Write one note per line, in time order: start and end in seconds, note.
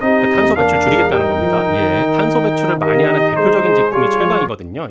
0.00 0.56 C4
0.00 0.55 D#4
0.00 0.58 G4
0.00 0.55 D#5
0.55 0.84 A#3
0.55 1.11 D4
0.55 2.81 A#4
0.55 1.11 F5
0.86 1.08 G#3
1.08 1.36 G3
1.08 2.81 D#4
1.08 2.79 G5
1.40 1.66 F3
1.66 3.35 D#3
2.80 3.07 A#3
2.80 3.35 G4
2.80 3.36 D#5
3.07 3.91 D#4
3.35 3.91 G#3
3.35 4.47 G#4
3.35 3.91 C5
3.91 4.19 G3
3.91 4.48 F4
3.91 4.47 C#5
4.19 4.47 F3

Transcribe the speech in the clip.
그러니까 탄소 배출 줄이겠다는 겁니다. 예. 탄소 배출을 많이 하는 대표적인 제품이 철강이거든요.